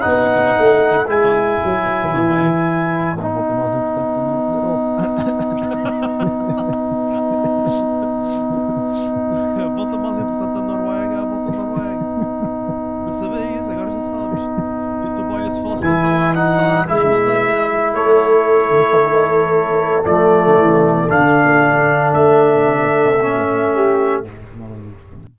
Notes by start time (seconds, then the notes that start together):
0.00 B3 D#4 B4 F#5
0.59 A3
1.06 G#3 E4 G#5
1.63 F#3
2.13 E3
3.16 B3 D#4 F#5
15.81 E3 E4 G#5
16.34 D#4 F#5
16.87 G#3 E4 E5
17.93 A3 A4 C#5
20.05 F3 A3 D5
20.57 E3
21.08 D3 D4 F5
22.13 A3 E5
23.19 C#4
23.74 G4